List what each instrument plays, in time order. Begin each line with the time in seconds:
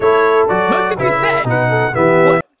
0.00 tuba A3, trombone E4, horn A4, trumpet C#5
0.48 tuba F#3, trombone F#4, trumpet D5
0.98 tuba C#3, trombone E4, horn B4, trumpet E5
1.20 horn A#4
1.44 tuba B2, trombone D#4, horn B4, trumpet F#5
1.69 horn A4
1.93 tuba E3, trombone B3, horn G4, trumpet E5